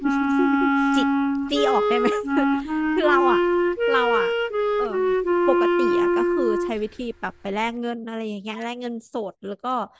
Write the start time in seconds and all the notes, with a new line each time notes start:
0.00 C#4
1.52 G#4
2.23 C#4
2.64 D#4
3.00 F4
3.76 A#4
4.50 G#4
4.89 F#4
5.23 F4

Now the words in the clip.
จิตตีออกได้ไหมคือเราอะเราอะเออปกติอะก็คือใช้วิธีแบบไปแลกเงินอะไรอย่างเงี้ยแลกเงินสดแล้วก็